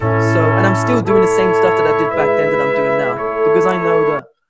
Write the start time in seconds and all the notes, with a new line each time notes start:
0.00 A2 C#4 E4 A4
1.04 A3 E4 A4 C#5
2.10 G#3 B4 E5
3.16 A3 A4 C#5